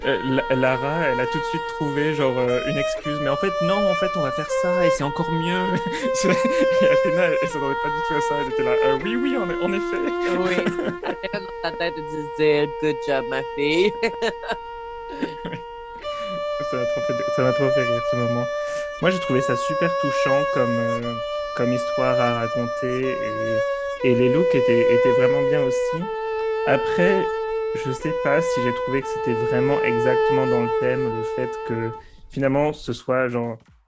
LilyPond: \new Staff \with { instrumentName = "violin" } { \time 4/4 \tempo 4 = 60 ais'2~ ais'8 dis''8 d''4~ | d''8 c''8 ais'4 c''4. ais'8~ | ais'8 a'8 f'2 ais'4~ | ais'1 |
d''2. cis''4~ | cis''4 d''2 cis''4 | b'2 a'2 | b'4 a'2. | }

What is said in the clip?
Lara elle a tout de suite trouvé genre une excuse. Mais en fait non en fait on va faire ça et c'est encore mieux. Et Athéna elle, s'attendait pas du tout à ça. Elle était là oui oui en, en effet. Oui. Athéna dans sa tête elle disait good job ma fille ça m'a trop, trop fait rire ce moment. Moi, j'ai trouvé ça super touchant comme, euh, comme histoire à raconter et, et les looks étaient, étaient vraiment bien aussi. Après, je sais pas si j'ai trouvé que c'était vraiment exactement dans le thème, le fait que finalement ce soit genre